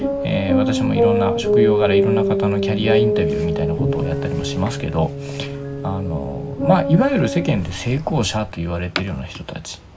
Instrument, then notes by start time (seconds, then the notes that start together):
tuba
0.00 C#4
0.48 C4
0.95 A#3
1.43 G#3
1.89 G3
2.83 G#3
3.78 C#3
6.58 C#4